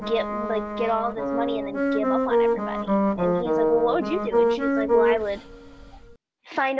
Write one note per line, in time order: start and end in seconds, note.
0.00 1.14 G#3
1.15 1.72 C#3
1.72 2.01 C#4
2.01 2.28 C4
2.28 2.56 A#3
2.56 2.85 G#3
2.86 3.15 G3
3.16 3.43 F3
3.43 3.99 D#3
3.99 4.28 G#3
4.31 4.56 A#3
4.56 4.85 C#4
4.87 5.16 A#3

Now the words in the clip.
get like get all this money and then give up on everybody. And he's like, well, what would you do? And she's like, well, I would find